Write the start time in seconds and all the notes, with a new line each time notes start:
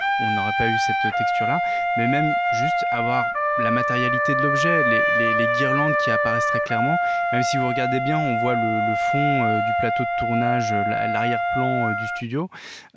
0.00 G5
1.12 F5
3.34 D5
6.69 F5